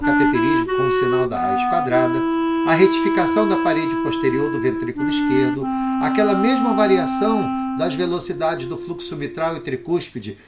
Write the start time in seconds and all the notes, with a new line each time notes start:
0.01 D4
0.33 E4
0.65 F#4
1.29 B3
1.89 E4
4.93 D4
5.59 C4
8.14 F4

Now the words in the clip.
cateterismo com o sinal da raiz quadrada a retificação da parede posterior do ventrículo esquerdo, aquela mesma variação das velocidades do fluxo mitral e tricúspide